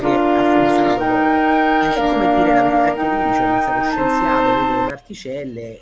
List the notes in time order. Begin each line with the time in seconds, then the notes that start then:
0.00 D4 F4 A#4 F5
0.98 D#4 G5
1.96 A#3 D4 F5
2.95 D#4 G5
3.90 C5 A5
3.97 C4